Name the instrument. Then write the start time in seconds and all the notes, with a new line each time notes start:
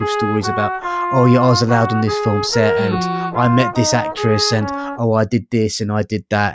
trombone
0.00 G#4
0.43 F#4
0.82 F4
1.69 F#4
2.07 G#4
2.52 A#4
2.91 F#4
3.34 F4
3.73 D#4
4.16 G#4
4.59 C#4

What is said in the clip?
with stories about oh yeah I was allowed on this film set and Mm. I met this actress and oh I did this and I did that.